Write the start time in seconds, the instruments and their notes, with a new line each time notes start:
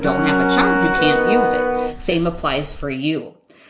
0.00 bassoon F#3, clarinet C#4, oboe F#4, flute A#4
0.96 bassoon D#3, clarinet B3, flute B4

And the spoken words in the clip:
don't have a charge, you can't use it. Same applies for you.